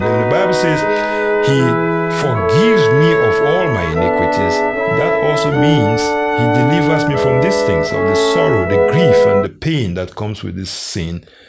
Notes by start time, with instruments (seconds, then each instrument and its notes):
0.00 tuba B3, trombone D#4, horn F#4, trumpet B4
0.79 tuba G#3, horn G#4
1.55 tuba E3, trombone E4
2.34 tuba A3, horn A4, trumpet C#5
3.94 tuba B3, trombone D4, trumpet E5
4.35 horn G#4
4.72 tuba C#4, trombone E4, horn A4
5.51 trombone D4, tuba D4, trumpet F#5
7.10 tuba G#3, horn B4, trumpet E5
7.88 tuba A3, trombone C#4, horn A4
8.65 tuba G#3, trombone B3, horn B4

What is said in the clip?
When the Bible says he forgives me of all my iniquities, that also means he delivers me from these things of the sorrow, the grief, and the pain that comes with this sin.